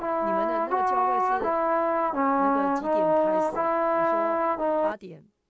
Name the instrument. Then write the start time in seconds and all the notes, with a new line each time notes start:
trombone
0.00 E4
0.70 F#4
1.43 E4
2.13 C#4
2.82 D#4
3.55 E4
4.58 D#4